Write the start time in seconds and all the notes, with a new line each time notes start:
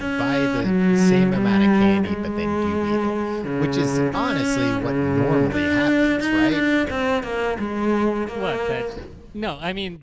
0.00 C#4
0.64 F#3
1.34 G3
2.06 G#3
3.44 C#3
4.12 C#4
4.82 C#3
5.52 D4
6.19 D#4
6.52 D4
6.89 C4
7.23 A#3
7.58 G#3
8.27 A#3